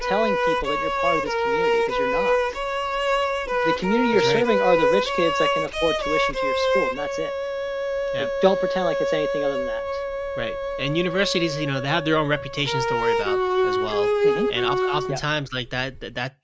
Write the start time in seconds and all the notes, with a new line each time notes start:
0.00 B4
0.64 C#5
1.25 A#4
1.88 B4
2.53 C#5
3.47 B4
3.83 A#4
4.44 B4
5.04 C#5
5.72 D#5
6.01 C#5
6.33 C5
6.95 C#5
12.65 A#4
13.25 F#4
13.90 G#4
14.54 F#4